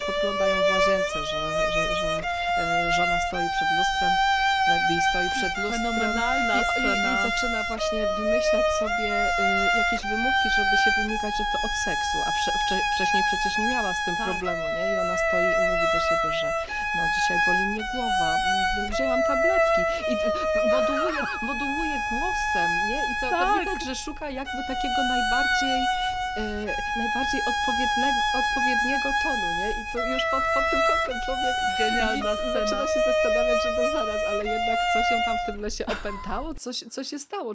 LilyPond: \new Staff \with { instrumentName = "violin" } { \time 4/4 \tempo 4 = 54 d''4 dis''4 f''4 g''4~ | g''4 f''2 dis''4 | f''4 g''4 gis''2~ | gis''4 e''2 gis''4 |
fis''4 e''4 dis''4 gis''4~ | gis''2 fis''2 | gis''2. e''4 | fis''4 dis''2 f''4 | }